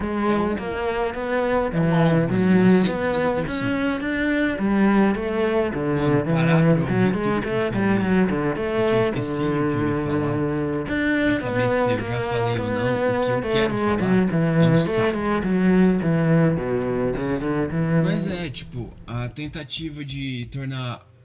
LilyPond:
\new Staff \with { instrumentName = "cello" } { \time 4/4 \tempo 4 = 105 gis4 ais4 b4 e4 | fis4 b4 cis'4 d'4 | g4 a4 d4 e4 | fis8 gis8 a8 g8 fis8 d8 a4 |
d2. d'4 | b4 ais4 b4. a8 | gis8 fis8 e4 a8 gis8 fis4 | e4 b,4 cis8 d8 e4 | }